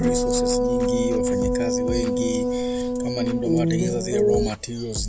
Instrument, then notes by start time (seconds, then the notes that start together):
tuba
0.00 B3
3.45 E3
3.79 F#3
4.11 G#3